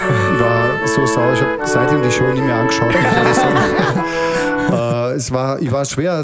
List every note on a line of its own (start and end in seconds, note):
0.00 0.40 F#3
0.00 0.78 F#4
0.00 1.17 A4
0.00 0.78 D5
0.40 0.79 G#3
0.79 1.56 A3
0.79 1.58 E4
0.79 1.18 C#5
1.17 1.57 G#4
1.17 1.57 B4
1.56 2.35 D3
1.56 1.98 F#4
1.56 2.37 F#4
1.56 1.97 A4
1.98 2.36 G#4
1.98 2.38 B4
2.35 3.14 C#3
2.35 3.12 E4
2.35 3.94 A4
2.35 3.17 A4
3.12 3.95 D3
3.12 3.91 F#4
3.12 4.72 B4
3.94 4.72 E3
3.94 4.34 E4
3.94 4.32 G#4
4.32 4.72 D4
4.32 4.72 F#4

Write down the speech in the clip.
Ich war so sauer. Ich habe seitdem die Show nie mehr angeschaut. äh, es war, ich war schwer.